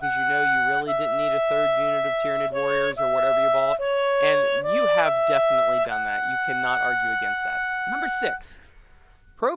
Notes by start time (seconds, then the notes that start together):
0.00 F#5
0.86 E5
2.52 C#5
2.96 E5
3.79 C#5
4.63 D5
5.03 E5
5.89 F#5